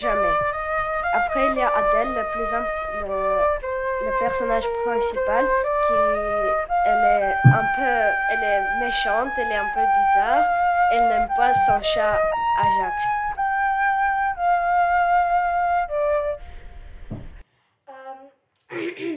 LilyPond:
\new Staff \with { instrumentName = "flute" } { \time 4/4 \tempo 4 = 117 d''4 dis''4 f''8 dis''8 d''4 | dis''2 d''4 c''4~ | c''4 ais'4 c''4 d''4 | dis''4 f''4 g''2~ |
g''2 gis''4 g''4 | f''2 g''4 dis''4 | ais''4 gis''4 g''2 | f''2. d''4 | }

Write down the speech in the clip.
jamais. Après, il y a Adèle, le, plus, le, le personnage principal, qui elle est un peu, elle est méchante, elle est un peu bizarre. Elle n'aime pas son chat Ajax. Euh,